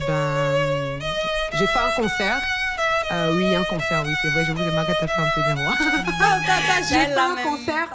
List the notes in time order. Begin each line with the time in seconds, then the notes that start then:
0.00 C#5
1.00 D#5
1.51 E5
2.02 F#5
2.77 E5
3.03 D#5
3.79 E5
4.03 F#5
4.56 D#5
5.07 E5
5.56 F#5
6.04 G#5